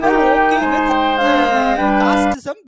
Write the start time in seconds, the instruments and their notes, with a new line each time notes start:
0.00 bassoon D#3, clarinet D#4, oboe G4, flute G5
0.60 bassoon G#3, oboe C5, flute G#5
0.89 flute G5
1.17 clarinet D4, flute F5
1.49 clarinet C4
1.75 bassoon G3, clarinet D4, oboe B4, flute G5
2.05 flute F5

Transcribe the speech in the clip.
well okay with casteism